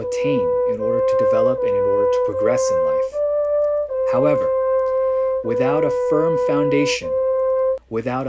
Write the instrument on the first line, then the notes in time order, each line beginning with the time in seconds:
horn
0.00 B4
0.78 C5
1.55 B4
2.32 C5
3.12 D5
3.89 C5
5.44 B4
7.01 C5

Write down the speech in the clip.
attain in order to develop and in order to progress in life. However, without a firm foundation, without